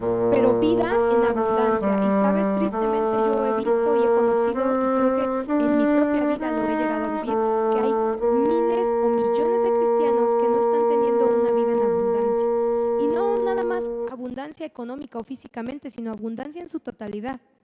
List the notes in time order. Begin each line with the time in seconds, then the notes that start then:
0.00 A#2
0.88 A#3
1.35 A3
1.80 G3
2.71 A3
3.64 A#3
4.53 C4
5.47 D4
6.38 D#4
7.26 A3
8.19 A#3